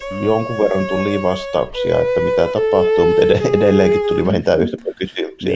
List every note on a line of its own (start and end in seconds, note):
0.00 1.69 C#5
1.73 2.55 B4
2.55 3.40 A4
3.40 4.25 G#4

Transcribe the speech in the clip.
Mm. Jonkun verran tuli vastauksia, että mitä tapahtuu, mutta edelleenkin tuli vähintään yhtä paljon kysymyksiä.